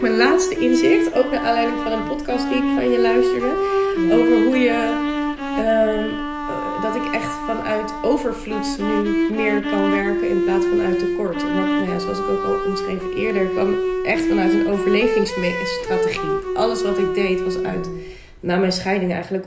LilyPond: \new Staff \with { instrumentName = "viola" } { \time 4/4 \tempo 4 = 106 fis'4 e'4 d'2 | cis'4 fis'4 g'4 e'4 | d'4. cis'8 d'2~ | d'2. cis'8 d'8 |
e'8 cis'8 d'8. f'2~ f'16 | d'4 g'2 fis'4~ | fis'4 e'4 fis'8 a'8 b'4 | a'8 g'8 fis'2. | }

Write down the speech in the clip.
mijn laatste inzicht. Ook naar aanleiding van een podcast die ik van je luisterde. Over hoe je... Um, eh, dat ik echt vanuit overvloed nu meer kan werken in plaats van uit tekort. Omdat, nou ja, zoals ik ook al omschreven eerder, kwam echt vanuit een overlevingsstrategie. Alles wat ik deed was uit, mm. Na mijn scheiding eigenlijk,